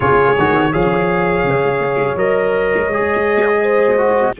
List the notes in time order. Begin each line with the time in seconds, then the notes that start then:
0.00 C#3 F4 G#4 C#5
0.37 D#3 F#4
0.72 F3 G#4 C#5 F5
1.43 C#3
2.15 F#3 A#4 D#5
2.87 G#3 G#4
3.62 C5
3.97 F#4